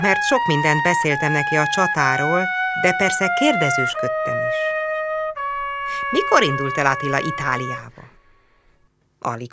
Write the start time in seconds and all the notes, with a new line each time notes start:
0.00 G#5
0.34 A#5
1.08 G#5
1.96 F#5
3.21 F5
3.94 D#5
5.35 C#5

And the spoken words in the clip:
mert sok mindent beszéltem neki a csatáról, de persze kérdezősködtem is. Mikor indult el Attila Itáliába? Alig,